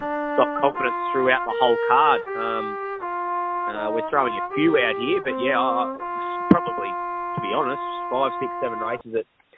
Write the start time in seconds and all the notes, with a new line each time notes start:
0.00 D4
0.74 F4
1.48 A#4
2.25 G4
3.00 F4
3.74 D#4
4.12 F4
4.50 G4
5.25 C4
5.99 F4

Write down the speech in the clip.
got confidence throughout the whole card. Um, uh, we're throwing a few out here, but yeah, I, probably, to be honest, five, six, seven races that